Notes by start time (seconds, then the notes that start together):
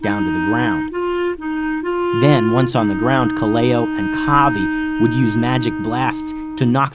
0.00 D#4
0.90 F4
1.38 D#4
1.82 F4
2.72 D#4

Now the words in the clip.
down to the ground. Then, once on the ground, Kaleo and Kavi would use magic blasts to knock